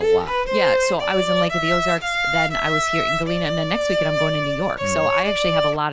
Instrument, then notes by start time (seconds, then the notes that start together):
violin
0.00 A4
0.27 B4
0.46 C5
0.99 D5
1.49 E5
2.01 F5
2.50 E5
3.26 D5
4.77 C#5
5.25 D5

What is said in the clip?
lot. Yeah, so I was in Lake of the Ozarks, then I was here in Galena, and then next weekend I'm going to New York. So Mm. I actually have a lot